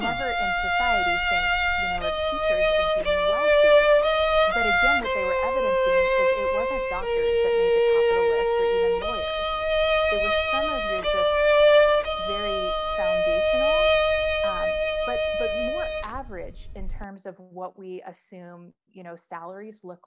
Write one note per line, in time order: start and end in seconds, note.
0.00 2.00 F5
2.00 3.00 D#5
3.05 4.02 D5
4.02 4.51 D#5
4.51 5.01 F5
5.03 7.01 C5
7.01 9.01 A#4
9.01 11.01 D#5
11.03 12.03 D5
12.04 16.04 D#5